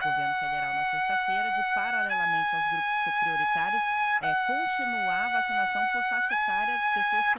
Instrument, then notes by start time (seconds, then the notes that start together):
trumpet
0.00 F#5
2.09 G#5
4.22 F#5
6.29 G#5